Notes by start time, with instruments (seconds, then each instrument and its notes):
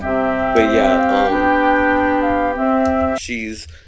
0.00 bassoon C3, clarinet C4, oboe G4, flute E5
0.63 bassoon C4
0.97 flute F5
1.25 bassoon B3, clarinet D4, flute G5
2.21 flute F5
2.53 clarinet C4, bassoon C4, flute E5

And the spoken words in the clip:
But yeah, um, she's